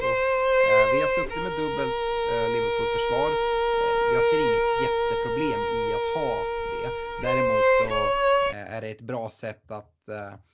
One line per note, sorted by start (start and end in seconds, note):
0.00 1.26 C5
1.29 7.23 A#4
7.23 7.87 C5
7.89 8.53 C#5